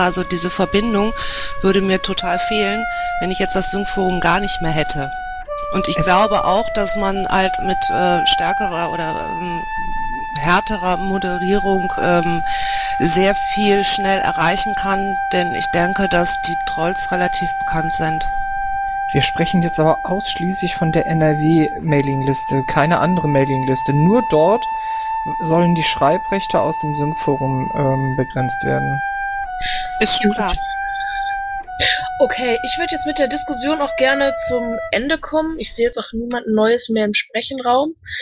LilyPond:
\new Staff \with { instrumentName = "flute" } { \time 4/4 \tempo 4 = 55 cis''2 f''4 fis''4~ | fis''4 d''4 e''8 fis''8 g''4 | a''2 g''2~ | g''1~ |
g''1 | a''1~ | a''2 g''4 fis''4 | g''4 fis''2 e''4 | }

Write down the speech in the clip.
Also diese Verbindung würde mir total fehlen, wenn ich jetzt das Sync-Forum gar nicht mehr hätte. Und ich es glaube auch, dass man halt mit äh, stärkerer oder ähm, härterer Moderierung ähm, sehr viel schnell erreichen kann, denn ich denke, dass die Trolls relativ bekannt sind. Wir sprechen jetzt aber ausschließlich von der NRW-Mailingliste, keine andere Mailingliste. Nur dort sollen die Schreibrechte aus dem Sync-Forum ähm, begrenzt werden. Ist schon klar. Okay, ich würde jetzt mit der Diskussion auch gerne zum Ende kommen. Ich sehe jetzt auch niemanden Neues mehr im Sprechenraum.